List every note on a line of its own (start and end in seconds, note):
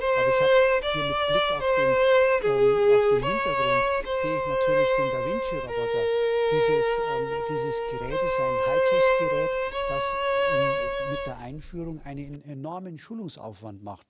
0.00 0.81 C5
0.82 1.60 D5
1.60 2.41 C5
2.41 3.22 G#4
3.22 4.03 C#5
4.04 5.66 C5
5.67 8.10 A#4
8.10 9.71 C5
9.71 11.34 C#5